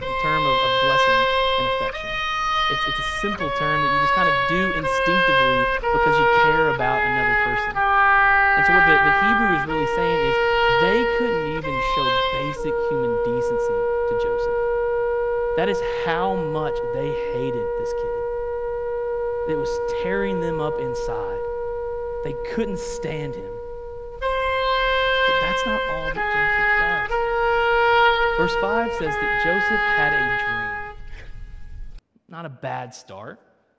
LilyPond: \new Staff \with { instrumentName = "oboe" } { \time 4/4 \tempo 4 = 62 c''2 dis''4. cis''8~ | cis''4 c''4 ais'4 gis'4 | g'2 ais'2 | c''4 ais'2.~ |
ais'1~ | ais'1~ | ais'4 c''2 gis'4 | ais'2 gis'2 | }